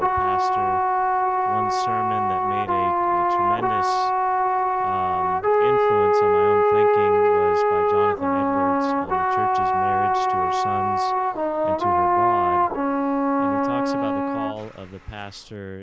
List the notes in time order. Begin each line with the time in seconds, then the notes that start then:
0.00 F#4
2.67 F4
3.61 F#4
5.43 G#4
8.16 C#4
9.10 F#4
11.35 D#4
11.80 F4
12.74 C#4